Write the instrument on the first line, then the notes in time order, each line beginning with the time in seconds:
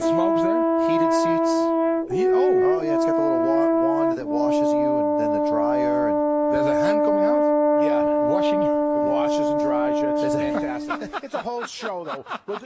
horn
0.00 E4
2.09 F#4
2.78 E4
4.19 D4